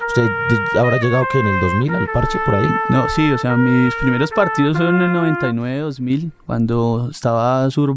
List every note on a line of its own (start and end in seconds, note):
0.00 0.82 A#4
0.82 1.02 D#5
1.02 1.21 C#5
1.21 1.83 C5
1.88 2.07 A#4
2.07 3.48 A4
3.48 4.30 A#4
4.31 4.72 A4
4.74 5.56 F4